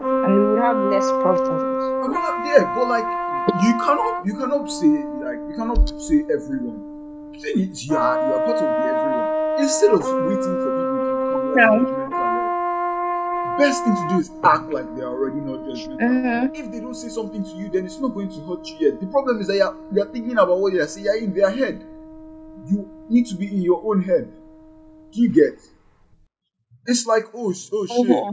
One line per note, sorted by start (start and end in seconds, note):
0.00 2.11 C4
2.13 4.22 F4
4.22 7.89 D4
7.89 10.00 D#4
10.01 12.11 C4
12.11 14.21 F4
14.21 25.26 D#4